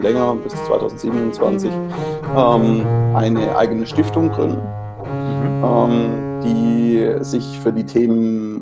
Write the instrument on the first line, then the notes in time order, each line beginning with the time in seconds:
double bass
0.03 G#3
0.53 D#3
1.12 G#3
1.43 G3
1.64 F3
1.97 D#3
2.26 C#3
2.52 C3
2.80 A#2
3.38 D#3
3.93 G#2
5.06 C#3